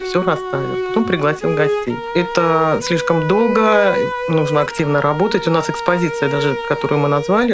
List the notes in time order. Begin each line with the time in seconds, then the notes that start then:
0.00 F#4
1.40 G#4
1.88 A#4
2.80 B4
4.67 A#4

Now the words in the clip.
все расставил, потом пригласил гостей. Это слишком долго, нужно активно работать. У нас экспозиция, даже которую мы назвали,